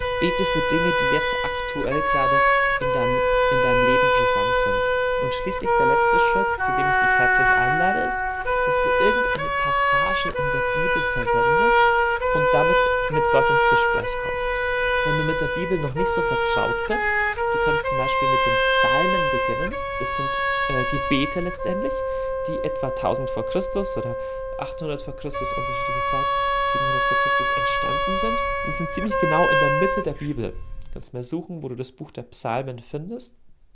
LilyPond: \new Staff \with { instrumentName = "oboe" } { \time 4/4 \tempo 4 = 64 b'2 cis''4 b'4~ | b'2 ais'4 fis'4~ | fis'4 b'4 cis''4 b'4 | ais'4 b'4 ais'4 b'4~ |
b'4 ais'4 gis'8 ais'8 c''4~ | c''4 cis''2 c''4~ | c''2. cis''4~ | cis''2. c''4 | }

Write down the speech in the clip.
bete für Dinge, die jetzt aktuell gerade in deinem, in deinem Leben brisant sind. Und schließlich der letzte Schritt, zu dem ich dich herzlich einlade, ist, dass du irgendeine Passage in der Bibel verwendest und damit mit Gott ins Gespräch kommst. Wenn du mit der Bibel noch nicht so vertraut bist, du kannst zum Beispiel mit den Psalmen beginnen. Das sind äh, Gebete letztendlich, die etwa 1000 vor Christus oder 800 vor Christus, unterschiedliche Zeit, 700 vor Christus entstanden sind und sind ziemlich genau in der Mitte der Bibel. Du kannst mal suchen, wo du das Buch der Psalmen findest